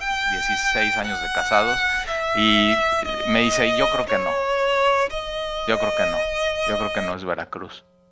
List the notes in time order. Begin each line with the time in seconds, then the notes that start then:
0.00 G5
1.04 F#5
2.07 E5
3.04 D#5
4.07 C#5
5.09 D#5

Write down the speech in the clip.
16 años de casados. Y me dice, yo creo que no. Yo creo que no. Yo creo que no es Veracruz.